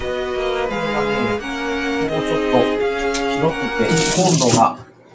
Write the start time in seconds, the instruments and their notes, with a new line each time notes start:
0.00 cello B3, viola F#4, violin B4 D#5
0.35 cello A#3
0.69 cello G#3, viola G#4, violin F5
1.38 cello A#3, viola C#4, violin A#4 F#5
2.08 cello C4, viola D#4, violin G#4 D#5
2.78 viola C#4, cello C#4, violin F5
3.48 cello A#3, violin A#4 F#5